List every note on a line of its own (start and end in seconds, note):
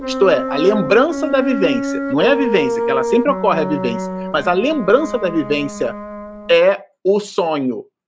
0.00 1.08 C4
1.08 2.17 C#4
2.17 3.25 A#3
3.25 4.34 F#3
4.39 6.56 G#3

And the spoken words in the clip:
Isto é, a lembrança da vivência. Não é a vivência, que ela sempre ocorre a vivência, mas a lembrança da vivência é o sonho.